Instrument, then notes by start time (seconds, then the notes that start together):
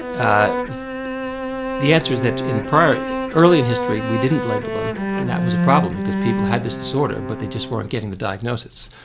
cello
0.00 B3
0.67 C4
2.00 C3
2.64 C4
3.32 B3
3.97 C4
4.29 B3
4.62 A3
4.97 G3
5.25 F3
5.94 G3
6.57 C3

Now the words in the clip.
uh, the answer is that in prior, early in history, we didn't label them, and that was a problem because people had this disorder, but they just weren't getting the diagnosis.